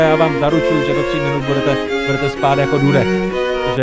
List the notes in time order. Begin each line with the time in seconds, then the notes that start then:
0.00 A#3 C#4 F4 A#4
0.45 A3 F4 C5
0.93 A#3 C#5
1.19 A#4
1.39 C4 D#4 G#4 D#5
1.87 C#4 F5
2.36 A#3 F#4 F#5
2.82 F#3 F#4 A#4
3.30 B3 B4 D#5
3.52 A#4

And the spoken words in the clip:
a já vám zaručuju, že do tří minut budete, budete spát jako důdek protože